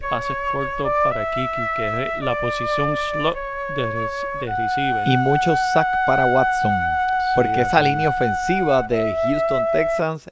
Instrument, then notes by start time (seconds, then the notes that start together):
flute
0.01 C#5
0.83 D5
1.10 E5
2.21 D5
3.34 C#5
4.45 F#5
8.90 E5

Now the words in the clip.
pases cortos para Kiki, que es la posición slot de, de receiver. Y muchos sacks para Watson. Sí, Porque esa línea ofensiva de Houston Texans